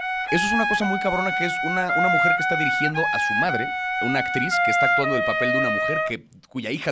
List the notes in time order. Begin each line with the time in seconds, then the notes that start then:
0.00 F#5
0.27 G#5
0.81 F#5
1.88 F5
2.37 F#5
2.93 G#5
3.47 F#5
4.50 F5
5.03 D#5